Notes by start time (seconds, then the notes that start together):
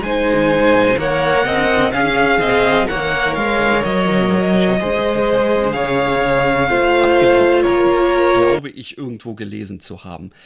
0.00 G#3 D#4 C5 G#5
0.97 A#3 A#4 C#5 F#5
1.45 C4 D#5
1.92 C#4 G#4 F5
2.39 C4 D#5
2.86 A#3 A#4 C#5 F#5
3.34 G#3 F5
3.84 F#3 D#5
4.80 G#3 G#4 C5
5.72 C#3 C#5 F5
6.68 A3 F4 C5
7.62 A#3 A#4 C#5